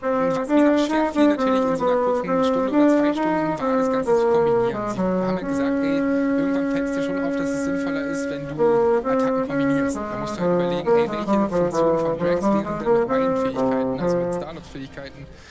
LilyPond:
\new Staff \with { instrumentName = "bassoon" } { \time 4/4 \tempo 4 = 133 c'4 d'4 dis'8 d'8 c'4 | b4 c'4 d'4 dis'4 | c'4 ais4. gis8 fis4 | cis'1~ |
cis'2. ais4 | c'4 cis'4 gis4 f4 | ais8 gis8 g8 f8 e4 f8 g8 | gis8 ais8 c'4 c4 f4 | }